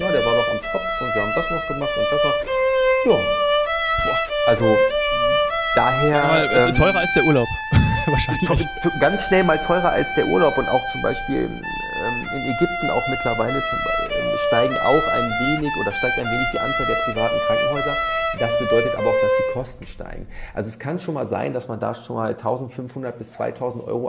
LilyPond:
\new Staff \with { instrumentName = "violin" } { \time 4/4 \tempo 4 = 98 d''4 e''2 d''4 | c''4 d''4 e''4 d''8 c''8 | d''4 e''4 f''4 g''4 | a''2 g''2~ |
g''2. a''4 | f''2 e''4 d''4 | e''4 f''8 a''8 g''8 f''8 e''4 | d''4 e''4 d''4 c''4 | }